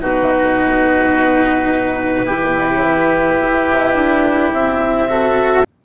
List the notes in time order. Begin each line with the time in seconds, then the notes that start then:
0.00 B2 D#4 F#4 B4
2.25 E3 E4 G4
3.39 E4
3.94 D4
4.52 C4 E5
5.08 F#4 A4